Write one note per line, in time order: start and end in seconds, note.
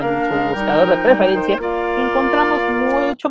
0.00 0.28 A#3
0.00 0.54 D4
0.00 1.32 A#4
0.00 0.53 F5
0.29 0.54 G#3
0.53 0.80 G3
0.53 1.58 D#4
0.53 1.58 G5
0.81 1.07 F3
1.07 1.31 G3
1.31 1.57 D#3
1.31 1.61 C5
1.57 3.14 A#3
1.57 3.14 F4
1.57 3.14 D5
1.57 3.14 F5